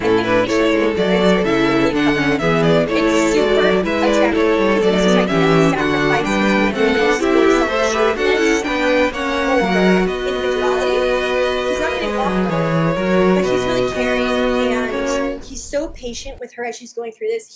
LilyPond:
<<
  \new Staff \with { instrumentName = "violin" } { \time 4/4 \tempo 4 = 125 a'8 b'8 cis''4 d''4 e''4 | fis''4 e''8 d''8 cis''4 d''4 | e''8 d''8 cis''4 d''4 e''4 | fis''4 g''4 fis''4 e''4~ |
e''4 fis''4 g''4 fis''4~ | fis''4 dis''2.~ | dis''2 cis''2 | dis''2. cis''4 | }
  \new Staff \with { instrumentName = "violin" } { \time 4/4 e'4 a'2.~ | a'4 gis'4 a'2 | b'4 a'2 g'4 | fis'4 b'4 a'4 g'4 |
c''8 b'8 a'4 b'4 cis''4 | ais'4 b'2.~ | b'2. ais'4 | b'4 fis'2. | }
  \new Staff \with { instrumentName = "viola" } { \time 4/4 cis'8 d'8 e'4 fis'4 e'4 | d'8 cis'8 b4 e'4 fis'4 | e'2 a8 b8 cis'4 | d'2 c'8 d'8 e'4 |
a'8 g'8 fis'8 e'8 d'4 cis'4 | fis'1~ | fis'4 gis'2 fis'4~ | fis'4 b2 cis'4 | }
  \new Staff \with { instrumentName = "cello" } { \time 4/4 a,4 a8 gis8 fis4 cis4 | d4 e4 a4 gis8 fis8 | gis4 a8 g8 fis4 e4 | d4 g4 a8 b8 c'8 b8 |
a4 d'8 cis'8 b4 ais4 | fis4 b2.~ | b8 ais8 gis8 fis8 e4 fis4 | b,4 b2 ais4 | }
>>